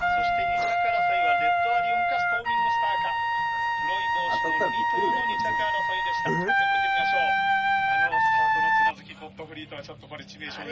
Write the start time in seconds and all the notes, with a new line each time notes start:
0.00 F5
2.44 A#5
6.47 G5
8.10 A5